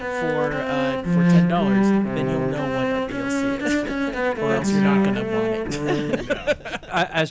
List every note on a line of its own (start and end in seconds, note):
0.00 0.51 B3
0.52 1.03 C4
1.04 1.55 F3
1.56 2.04 G3
2.04 2.55 C3
2.57 3.09 C4
3.11 3.60 C#4
3.60 3.85 D4
3.88 4.13 C#4
4.13 4.36 B3
4.36 4.62 A3
4.62 5.14 G3
5.14 5.65 A3
5.67 6.18 D3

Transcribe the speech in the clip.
for uh for ten dollars, then you'll know what a DLC is, or else you're not gonna want it. No. as